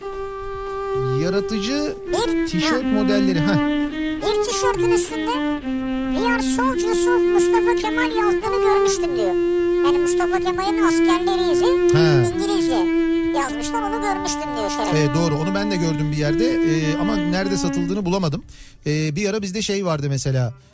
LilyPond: \new Staff \with { instrumentName = "viola" } { \time 4/4 \tempo 4 = 107 g'2.~ g'8. f'16 | e'8 dis'8 c'4 d'4 dis'8 gis'8 | g'8 f'8 dis'8 d'8 c'2 | f'2 dis'8 f'8 g'4 |
f'2. e'4 | f'2 e'2 | d'1~ | d'4 e'4 d'4 cis'4 | }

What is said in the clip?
yaratıcı Bir, tişört modelleri ha bir tişörtün üstünde We are soldiers of Mustafa Kemal yazdığını görmüştüm diyor. Yani Mustafa Kemal'in askerleri izi Ha. İngilizce yazmışlar onu görmüştüm diyor Şeref. Evet doğru onu ben de gördüm bir yerde Ee, ama nerede satıldığını bulamadım. Ee, bir ara bizde şey vardı mesela